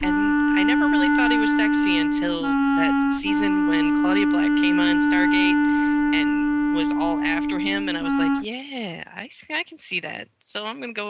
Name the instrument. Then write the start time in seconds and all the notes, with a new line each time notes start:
clarinet
0.01 D4
2.39 C#4
3.23 D4
8.00 C#4